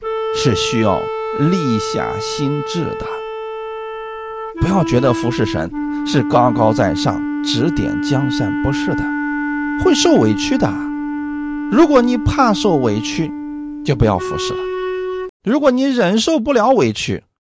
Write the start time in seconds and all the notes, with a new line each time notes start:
0.02 A4
4.54 E4
5.68 D4
14.16 F#4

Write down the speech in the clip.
是需要立下心志的。不要觉得服侍神是高高在上、指点江山，不是的，会受委屈的。如果你怕受委屈，就不要服侍了；如果你忍受不了委屈，